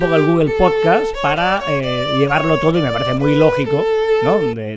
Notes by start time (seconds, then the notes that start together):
0.00 G4
0.46 A4
1.13 C#5
1.37 D5
1.59 C#5
1.82 D5
2.27 C#5
2.74 D5
3.19 B4
3.64 A4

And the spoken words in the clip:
poco el Google Podcast para eh, llevarlo todo y me parece muy lógico, ¿no? De,